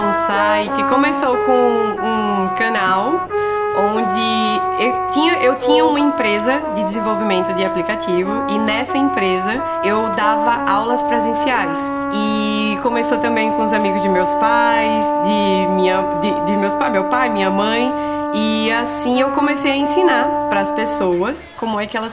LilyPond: \new Staff \with { instrumentName = "trombone" } { \time 4/4 \tempo 4 = 91 e'8 dis'8 cis'4 gis'4 fis'4~ | fis'4 gis'4 fis'2~ | fis'8 b8 e'4 dis'8 e'4.~ | e'8 cis'4 fis'4 e'4 d'8 |
cis'8 d'4 cis'2 d'8~ | d'1~ | d'1~ | d'4 cis'4 d'2 | }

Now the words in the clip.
um site. Começou com um canal onde eu tinha, eu tinha uma empresa de desenvolvimento de aplicativo e nessa empresa eu dava aulas presenciais. E começou também com os amigos de meus pais, de, minha, de, de meus pais, meu pai, minha mãe. E assim eu comecei a ensinar para as pessoas como é que elas